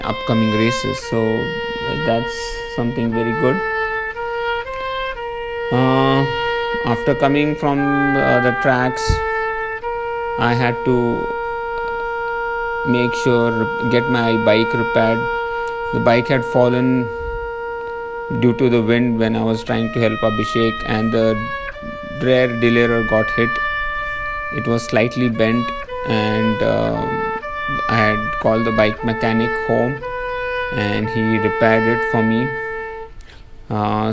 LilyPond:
\new Staff \with { instrumentName = "oboe" } { \time 4/4 \tempo 4 = 58 c''4 ais'2 a'4 | ais'8 c''8 ais'2~ ais'8 g'8~ | g'8 a'4 ais'2~ ais'8~ | ais'1~ |
ais'2. dis''4~ | dis''8 cis''8 d''2.~ | d''8 cis''8 b'4 a'8 d''4 cis''8 | a'4 b'4 a'2 | }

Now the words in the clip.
upcoming races. So that's something very good uh, after coming from uh, the tracks i had to make sure get my bike repaired. The bike had fallen due to the wind when i was trying to help abhishek and the rear derailleur got hit. It was slightly bent and uh, i had called the bike mechanic home and he repaired it for me. Uh,